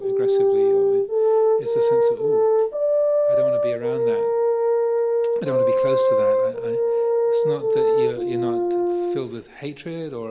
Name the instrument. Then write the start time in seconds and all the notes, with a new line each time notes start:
horn
0.00 G4
1.08 A4
1.62 A#4
2.16 A4
2.72 D5
3.81 A#4
5.44 C5
6.54 A#4
7.59 A4
8.16 F4